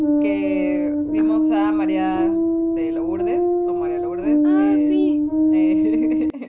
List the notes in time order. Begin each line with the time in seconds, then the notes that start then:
0.00 D4
1.08 D#4
2.14 E4
3.17 F4
4.22 D4
5.27 D#4